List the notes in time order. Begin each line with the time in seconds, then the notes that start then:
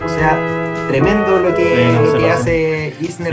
0.00 E3 G#4 B4 E5
0.97 F#3 F#4 A4 D#5
1.44 G#3 E4 B4 E5
1.94 A3 A4 C#5
2.20 B4